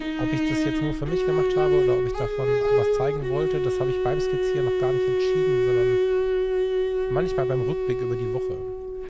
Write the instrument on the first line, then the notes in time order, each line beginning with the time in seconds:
viola
0.00 D#4
1.07 F#4
2.14 G#4
3.21 F#4